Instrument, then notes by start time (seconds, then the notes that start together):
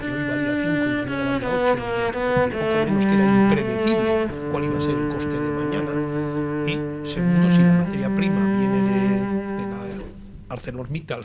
cello
0.00 D4
1.07 C#4
1.42 B3
1.77 A#3
2.13 B3
2.53 A3
2.86 G3
3.57 A3
4.30 D3
7.16 F3
7.84 G3